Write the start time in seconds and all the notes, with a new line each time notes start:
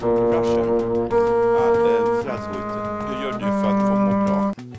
0.01 A#2
1.10 A#3
2.26 G#3
3.40 G3